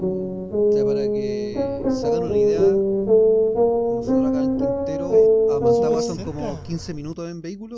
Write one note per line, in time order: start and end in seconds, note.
0.00 0.51 F#3
0.51 1.52 G#3
1.55 1.80 C#4
1.83 2.02 C4
2.02 2.28 A#3
2.28 2.54 G#3
2.57 3.06 G3
3.06 3.55 A3
3.55 4.06 A#3
4.07 4.58 C4
4.59 5.09 C#4
5.09 5.60 A3
5.61 6.12 A#3